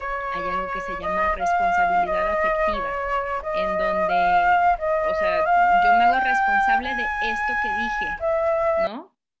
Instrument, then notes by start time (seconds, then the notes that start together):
flute
0.00 C#5
1.01 D#5
1.38 F5
2.05 D#5
2.73 C#5
3.42 D#5
4.08 F5
4.78 D#5
5.45 F5
6.12 G5
6.82 G#5
8.19 E5